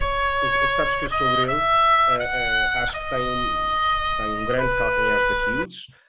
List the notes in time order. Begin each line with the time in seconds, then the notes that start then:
0.00 C#5
1.10 D#5
1.47 E5
2.19 F#5
2.93 D#5
4.57 B4